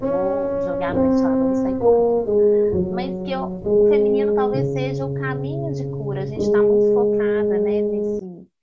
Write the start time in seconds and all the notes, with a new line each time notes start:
0.01 C#4
0.94 C4
1.81 A#3
2.26 G#3
2.72 F#3
3.64 G#3
4.53 C#3
6.38 G#3